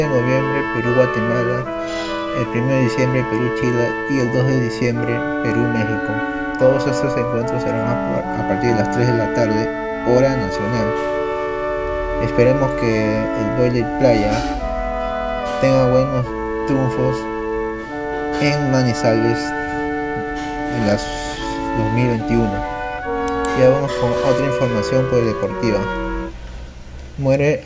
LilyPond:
<<
  \new Staff \with { instrumentName = "flute" } { \time 4/4 \tempo 4 = 73 cis''4 d''4 e''8 d''8 cis''4~ | cis''2 a'2 | d''4 e''4 fis''4 e''4~ | e''8. d''2. e''16~ |
e''8. fis''4 e''4 d''4 cis''16~ | cis''4.~ cis''16 fis''2~ fis''16~ | fis''2 a''4 fis''4~ | fis''4 d''4 cis''2 | }
  \new Staff \with { instrumentName = "oboe" } { \time 4/4 a'2 b'4 a'4~ | a'2 fis'2~ | fis'4 a'2.~ | a'1~ |
a'4.~ a'16 b'2 a'16~ | a'1~ | a'2.~ a'8 b'8 | cis''4 b'2 ais'4 | }
  \new Staff \with { instrumentName = "clarinet" } { \time 4/4 e'4 fis'4 e'2~ | e'2 d'2~ | d'4 cis'4 d'2 | cis'8. fis'2. e'16~ |
e'8. d'8 cis'8 b2 e'16~ | e'4.~ e'16 d'2~ d'16~ | d'2 e'4 d'4 | cis'4 fis'4 g'4 fis'8 e'8 | }
  \new Staff \with { instrumentName = "bassoon" } { \time 4/4 a4 gis8 fis8 gis4 a4~ | a4 a,4 d'4 cis'4 | b4 a8 g8 fis8 g8 a4~ | a8. d2 d'4 cis'16~ |
cis'8. d'4 gis2 a16~ | a4.~ a16 d2~ d16~ | d4 d'4 cis'4 d'4 | ais4 b4 e4 fis4 | }
>>